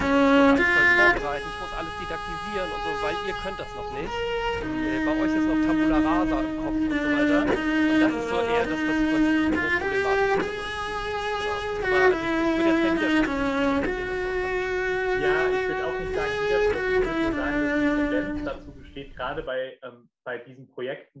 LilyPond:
\new Staff \with { instrumentName = "cello" } { \time 4/4 \tempo 4 = 104 cis'4 f'4 gis'2~ | gis'2. ais'4 | dis'1 | d'4 dis'4 ais4 dis'4~ |
dis'8 f'8 g'4 gis'2~ | gis'8 fis'8 e'4. dis'8 cis'4 | fis'1 | gis'4 fis'8 e'8 d'2 | }